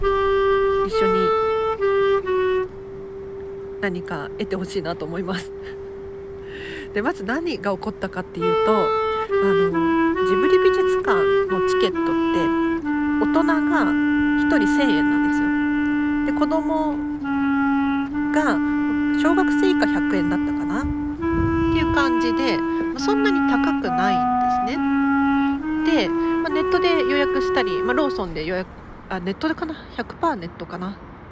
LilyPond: \new Staff \with { instrumentName = "clarinet" } { \time 4/4 \tempo 4 = 68 g'4 a'4 g'8 fis'8 g'4~ | g'1~ | g'4. a'4 g'8 e'8 fis'8~ | fis'8 g'8 fis'8 e'4 d'4.~ |
d'2.~ d'8 cis'8~ | cis'8 d'2.~ d'8 | e'2 cis'4 b4 | cis'4 dis'8 e'8 fis'2 | }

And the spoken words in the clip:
一緒に何か得てほしいなと思います。でまず何が起こったかっていうとあのジブリ美術館のチケットって大人が 1人1000円なんですよ。で子供が 小学生以下100円だったかな？っていう感じで、ま、そんなに高くないんですね。で、まあ、ネットで予約したり、まあ、ローソンで予約 あネットでかな？100%ネットかな？